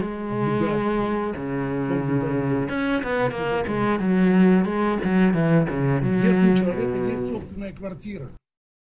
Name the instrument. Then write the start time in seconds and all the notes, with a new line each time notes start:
cello
0.00 G#3
1.36 C#3
2.69 C#4
3.02 B3
3.30 A#3
3.67 G#3
3.99 F#3
4.65 G#3
5.04 F#3
5.33 E3
5.69 C#3
6.02 F#3
6.69 B2